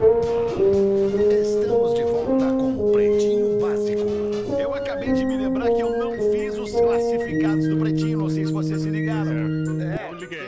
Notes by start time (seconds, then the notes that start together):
0.00 A#3
0.57 G3
1.11 G#3
1.69 A#3
2.26 C4
2.77 G#3
4.48 C#4
5.06 C4
5.62 A#3
6.17 G#3
6.73 A#3
7.28 D#3